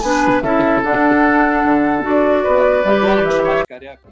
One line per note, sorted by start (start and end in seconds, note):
0.00 0.41 B3
0.00 0.43 D4
0.00 0.43 B4
0.00 0.41 G#5
0.41 0.82 C#4
0.41 0.84 E4
0.41 2.43 A4
0.41 0.81 E5
0.83 1.64 D4
0.83 2.02 D4
0.83 2.04 F#5
1.64 2.04 D3
2.02 2.44 D4
2.02 2.83 F#4
2.02 3.25 D5
2.43 2.84 B3
2.43 3.43 B4
2.84 3.24 G3
2.84 3.65 G4
3.25 3.65 E3
3.25 3.65 E5
3.43 3.63 C#5